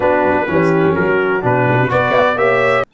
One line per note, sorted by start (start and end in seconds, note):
0.00 0.46 B3
0.00 0.47 D4
0.00 0.46 F#4
0.00 0.94 B4
0.47 0.95 E3
0.47 1.41 C#4
0.47 0.96 G4
0.94 1.43 F#3
0.94 1.90 F#4
0.94 1.42 A#4
1.41 1.91 B2
1.41 1.88 D4
1.41 1.90 B4
1.88 2.35 B3
1.88 2.35 F#4
1.88 2.38 B4
1.88 2.38 D5
2.35 2.83 A#3
2.35 2.84 G4
2.35 2.84 C#5
2.35 2.84 E5